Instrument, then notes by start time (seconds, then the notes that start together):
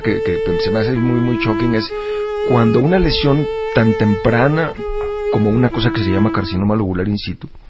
violin
0.00 A4
0.95 E4
1.88 G#4
2.84 A4
4.77 G#4
5.70 E4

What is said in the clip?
que, que se me hace muy, muy shocking es cuando una lesión tan temprana como una cosa que se llama carcinoma lobular in situ,